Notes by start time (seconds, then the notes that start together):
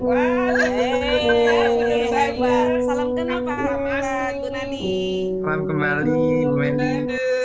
0.00 B3
1.21 A#3
2.36 B3
3.59 C#4
4.81 F#3
6.02 B3